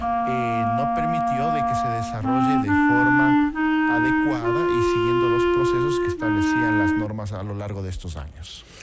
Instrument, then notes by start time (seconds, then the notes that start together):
clarinet
0.00 A#3
2.21 C4
2.64 D4
3.51 D#4
4.41 F4
6.17 D#4